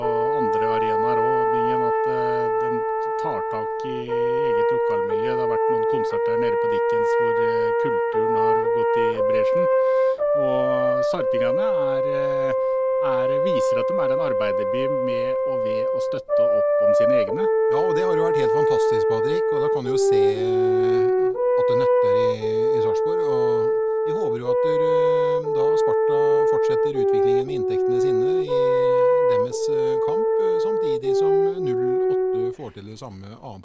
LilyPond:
\new Staff \with { instrumentName = "horn" } { \time 4/4 \tempo 4 = 59 a'1 | ais'4 a'4 ais'2 | a'8 ais'8 c''4 d''4 c''4~ | c''1 |
d''4 a'2~ a'8 g'8 | fis'4 b'4 a'2 | b'4 a'4. g'8 fis'4 | b'4 a'4. g'8 fis'4 | }